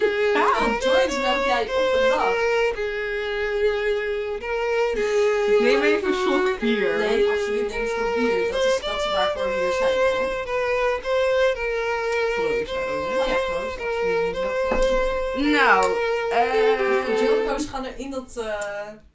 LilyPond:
\new Staff \with { instrumentName = "violin" } { \time 4/4 \tempo 4 = 109 gis'4 ais'8 c''8 cis''4 c''4 | ais'4 gis'2. | ais'4 gis'2 fis'4 | gis'2 ais'4. c''8 |
d''4 c''2 b'4 | c''4 ais'2 c''4~ | c''4 ais'4 c''2 | ais'2 a'8 g'8 a'4 | }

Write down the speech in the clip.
Ja. Hoeveel joints rook jij op een dag? Ik neem even een slok bier. Nee, absoluut neem een slok bier. Dat is, dat is waarvoor we hier zijn, hè? Proost nou, hè. Oh ja, proost, absoluut. We moeten wel proosten. Nou, Hoeveel Jonko's gaan er in dat, eh